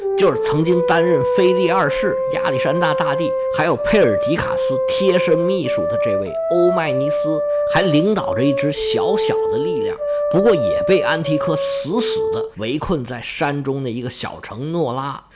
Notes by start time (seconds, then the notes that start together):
0.00 G4
0.31 A4
0.62 B4
1.84 C5
3.76 D5
4.39 C5
5.63 D5
6.26 E5
6.85 D5
8.13 C#5
8.74 A4
9.98 D5
11.22 C#5
11.89 A4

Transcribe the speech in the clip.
就是曾经担任腓力二世、亚历山大大帝，还有佩尔迪卡斯贴身秘书的这位欧迈尼斯，还领导着一支小小的力量，不过也被安提柯死死地围困在山中的一个小城诺拉。